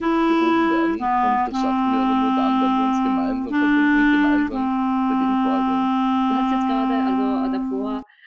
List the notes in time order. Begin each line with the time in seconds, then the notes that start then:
0.00 E4
0.99 B3
1.51 C4
3.49 D4
4.51 C4